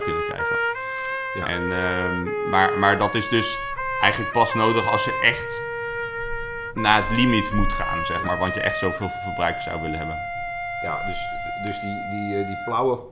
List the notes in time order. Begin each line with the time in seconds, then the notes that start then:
0.00 G#4
0.38 A#4
0.74 C5
1.50 A#4
2.25 G#4
3.00 C#5
3.76 C5
4.13 C#5
4.32 D#5
4.49 C5
5.25 A#4
6.76 C5
7.50 C#5
8.24 D#5
9.01 F5